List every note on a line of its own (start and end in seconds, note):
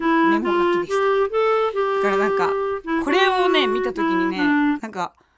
0.00 0.41 E4
0.41 0.85 F4
0.87 1.30 G4
1.30 1.73 A4
1.73 2.81 G4
2.84 3.05 E4
3.06 3.92 F#4
3.94 4.34 E4
4.34 4.77 D4